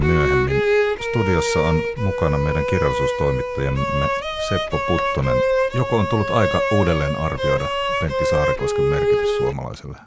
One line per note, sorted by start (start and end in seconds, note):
0.02 0.48 F#4
0.48 0.96 G#4
0.98 1.94 A#4
1.96 3.75 B4
3.75 4.21 C#5
4.21 4.70 D#5
4.70 5.18 C#5
5.23 5.70 C5
5.70 7.37 C#5
7.37 7.58 C5
7.58 8.07 C#5
8.09 8.57 C5
8.58 9.53 G#4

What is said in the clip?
myöhemmin. Studiossa on mukana meidän kirjallisuustoimittajamme Seppo Puttonen. Joko on tullut aika uudelleen arvioida Pentti Saarikosken merkitys suomalaiselle